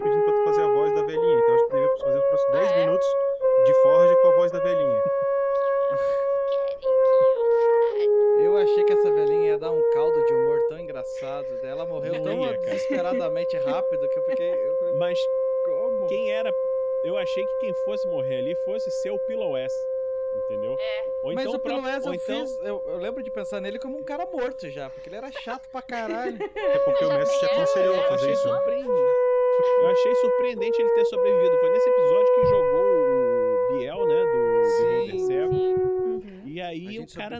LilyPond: \new Staff \with { instrumentName = "horn" } { \time 4/4 \tempo 4 = 53 gis'4 ais'8 c''16 cis''4~ cis''16 c''4 | cis''2 c''8 ais'8 gis'4~ | gis'8 ais'4 c''2~ c''8~ | c''1~ |
c''1~ | c''2.~ c''8 cis''8~ | cis''4. b'4. ais'8 b'8~ | b'2 ais'4 fis'4 | }